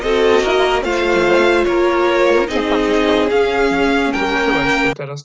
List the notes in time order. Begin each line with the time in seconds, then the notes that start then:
0.00 C4 F#4 A4 D#5
0.42 A#3 A#4
0.82 A3 F4 C5 F5
1.64 A#3 A#4 C#5
2.47 C4 D#4 G#4 D#5
3.30 C#4 F5
4.12 A#3 A#4 G5